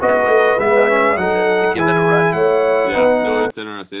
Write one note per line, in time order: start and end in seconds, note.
0.00 0.27 B3
0.00 0.58 F#4
0.00 1.19 B4
0.00 0.59 D#5
0.27 0.56 A3
0.58 1.17 G#3
0.58 0.87 B3
0.58 1.17 E5
0.87 1.17 C#4
1.17 1.75 F#3
1.17 1.76 D#4
1.17 1.76 A4
1.17 1.76 F#5
1.75 2.34 E3
1.75 2.92 E4
1.75 2.34 G#4
1.75 2.32 G#5
2.32 2.92 A3
2.32 2.90 C#5
2.32 3.50 F#5
2.90 3.50 B3
2.90 3.50 D#4
2.90 3.19 B4
3.24 3.50 A4